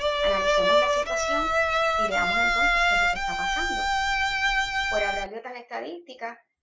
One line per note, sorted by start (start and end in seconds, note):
0.00 1.05 D5
1.05 2.11 E5
2.11 3.15 F5
3.15 5.25 G5